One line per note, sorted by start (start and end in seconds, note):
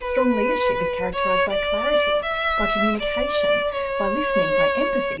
0.00 1.11 B4
1.12 1.49 C#5
1.49 2.22 D5
2.22 2.96 E5
2.99 3.72 D5
3.72 5.18 C#5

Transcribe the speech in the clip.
Strong leadership is characterized by clarity, by communication, by listening, by empathy.